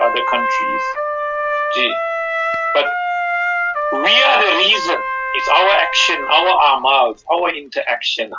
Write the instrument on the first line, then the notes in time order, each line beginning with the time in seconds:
trumpet
0.00 C5
0.95 D5
1.88 E5
2.83 F5
3.74 D5
4.72 C5